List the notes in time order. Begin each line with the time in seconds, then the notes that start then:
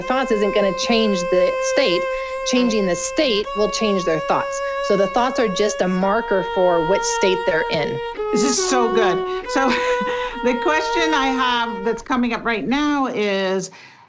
0.00 C5
3.44 C#5
6.01 A#4
8.16 G#4
8.57 F#4
9.45 B4
10.30 A#4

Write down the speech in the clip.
thoughts isn't going to change the state. Changing the state will change their thoughts. So the thoughts are just a marker for which state they're in. This is so good. So, the question I have that's coming up right now is